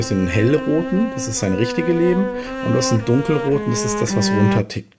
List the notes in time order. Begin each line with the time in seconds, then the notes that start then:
0.00 C4
1.36 B3
2.45 C4
3.00 A#3
3.52 G#3
4.09 G3